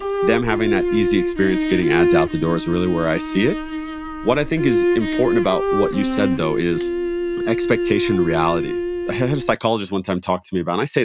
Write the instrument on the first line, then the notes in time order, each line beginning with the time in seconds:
viola
0.00 G4
0.48 F4
1.36 D#4
1.81 F4
2.27 D#4
4.57 F4
5.00 D#4
5.23 F4
5.47 G4
5.92 C4
6.39 F4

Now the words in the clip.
them having that easy experience getting ads out the door is really where i see it what i think is important about what you said though is expectation reality i had a psychologist one time talk to me about and i say